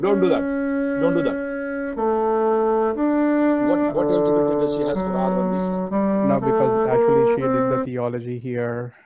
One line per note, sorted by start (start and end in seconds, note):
0.00 1.96 C#4
1.96 2.94 A3
2.95 3.93 D4
3.93 4.92 D3
4.94 5.90 F#3
5.90 6.39 G3
6.40 6.89 A3
6.89 7.38 A#3
7.39 7.86 C4